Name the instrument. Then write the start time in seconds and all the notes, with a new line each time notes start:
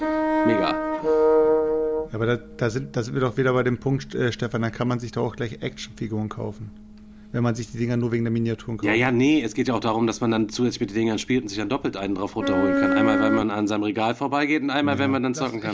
bassoon
0.00 D#4
1.02 D#3
2.05 G#3
12.38 C#4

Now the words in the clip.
Mega. Ja, aber da, da, sind, da sind wir doch wieder bei dem Punkt, äh, Stefan, dann kann man sich doch auch gleich Actionfiguren kaufen. Wenn man sich die Dinger nur wegen der Miniaturen kauft. Ja, ja, nee, es geht ja auch darum, dass man dann zusätzlich mit den Dingern spielt und sich dann doppelt einen drauf runterholen kann. Einmal, weil man an seinem Regal vorbeigeht und einmal, wenn man dann zocken kann.